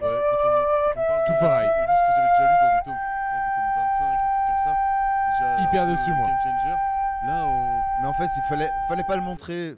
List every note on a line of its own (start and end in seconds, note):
0.00 0.94 D5
0.95 1.86 E5
1.86 2.80 F5
2.80 9.36 G5